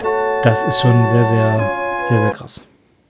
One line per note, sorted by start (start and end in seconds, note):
0.00 0.78 A3
0.00 1.57 F#4
0.00 1.97 C#5
0.00 1.58 A5
0.83 1.57 F#3
1.57 2.32 C#4
1.57 2.32 F4
1.57 2.32 G#5
1.98 2.32 B4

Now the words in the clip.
Das ist schon sehr, sehr, sehr, sehr krass.